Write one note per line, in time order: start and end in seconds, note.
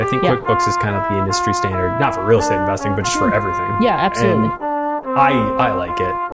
0.00 0.42 G4
0.45 0.88 F4
0.88 1.29 E4
1.29 1.71 F4
1.71 2.36 E4
2.37 2.78 D4
2.78 2.99 C#4
3.02 4.60 F4
4.60 5.02 D4
5.03 5.87 C4
5.87 6.30 F4